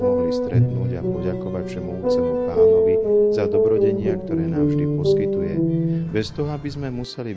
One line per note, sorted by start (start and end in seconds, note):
0.00 0.50 B3
0.53 1.01 B2
1.01 2.02 F#3
2.03 2.53 B3
2.54 3.03 A3
3.03 3.52 G#3
3.52 3.75 A3
3.75 4.00 G3
4.04 4.28 F#3
4.28 4.52 E3
4.52 5.03 D3
5.03 5.53 G3
5.53 6.04 E3